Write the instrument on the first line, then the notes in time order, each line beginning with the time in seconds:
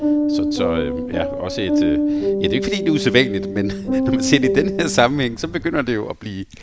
tuba
0.00 D4
0.56 B3
1.12 C#4
1.67 D4
2.20 G3
3.87 C4
4.41 G3